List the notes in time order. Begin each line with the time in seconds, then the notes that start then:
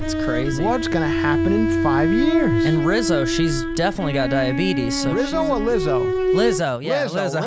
0.00 D#4
0.44 E4
3.97 C#4
5.70 F#4